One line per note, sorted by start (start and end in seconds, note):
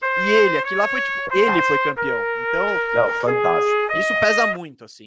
0.02 0.64 C5
0.64 1.29 C#5
1.30 1.95 C5
1.96 3.26 A#4
3.26 3.89 G#4
3.89 4.54 D#5